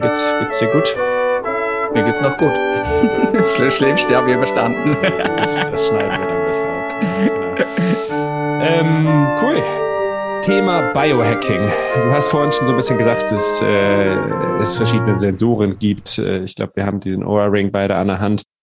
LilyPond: <<
  \new Staff \with { instrumentName = "trumpet" } { \time 4/4 \tempo 4 = 126 fis''4 e''4 d''4 e''4 | fis''4 g''4 fis''4 e''4 | d''4 e''2 fis''4 | e''1~ |
e''4 fis''2 a''4 | ais''2 f''4 g''8 f''8 | dis''2 d''4 dis''4 | c''4. ais'8 a'4 ais'4 | }
  \new Staff \with { instrumentName = "horn" } { \time 4/4 d''4 cis''4 b'4 a'4~ | a'4 g'4 a'4. g'8 | fis'4 b'4 a'2~ | a'1~ |
a'2. d''4~ | d''2~ d''8 c''8 ais'4 | c''2 ais'2 | gis'4 fis'4 f'2 | }
  \new Staff \with { instrumentName = "trombone" } { \time 4/4 a'4. g'8 fis'4 e'4 | d'8 cis'8 d'2 cis'4 | d'2 cis'4 d'4 | cis'1~ |
cis'4 d'2 f'4 | g'2 ais'8 a'8 g'4~ | g'4 f'2 dis'4~ | dis'4. cis'8 c'4 cis'4 | }
  \new Staff \with { instrumentName = "tuba" } { \time 4/4 d'4 a4 b4 cis'4 | d'4 b4 a8 g8 a4 | b8 a8 g4. fis8 e8 d8 | a1~ |
a4 d2 d'4 | ais8 a8 g4 d'4 dis'8 d'8 | c'8 ais8 a4 ais8 gis8 g4 | gis4 dis4 f4 ais,4 | }
>>